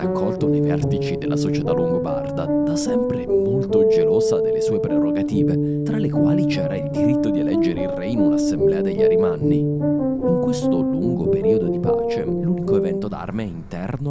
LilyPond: \new Staff \with { instrumentName = "tuba" } { \time 4/4 \tempo 4 = 147 fis4 d4 cis4 d4 | b4 cis'4 d'4 b4 | g4 a2. | d'4 d2 d'4 |
cis'4 d'4. e'8 cis'4 | d'4 g4 a4 d4 | d'8 c'8 b4 c'4 f8 g8 | a8 f8 ais4 f4 g4 | }